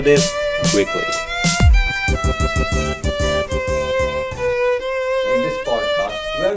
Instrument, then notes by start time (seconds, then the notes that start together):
violin
0.03 D5
0.86 E5
1.26 F5
1.73 G5
2.14 E5
3.03 D5
3.47 C5
4.37 B4
4.79 C5
5.64 D5
6.09 D#5